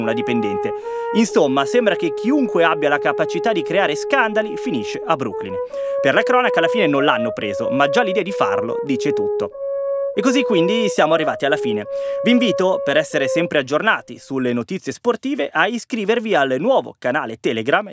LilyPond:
\new Staff \with { instrumentName = "horn" } { \time 4/4 \tempo 4 = 142 gis'2 ais'4 gis'4~ | gis'1~ | gis'1~ | gis'8 a'8 b'8 cis''4 b'4.~ |
b'8 dis''4 cis''2 b'8~ | b'8 ais'8 gis'4. cis''4. | b'2 dis''4 gis'4 | cis''2. c''4 | }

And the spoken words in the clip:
una dipendente. Insomma, sembra che chiunque abbia la capacità di creare scandali finisce a Brooklyn. Per la cronaca alla fine non l'hanno preso, ma già l'idea di farlo dice tutto. E così quindi siamo arrivati alla fine. Vi invito, per essere sempre aggiornati sulle notizie sportive, a iscrivervi al nuovo canale Telegram